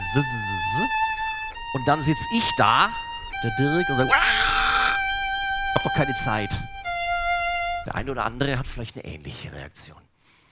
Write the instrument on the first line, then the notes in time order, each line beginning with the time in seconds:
violin
0.00 A5
1.54 A#5
3.32 G5
6.83 F5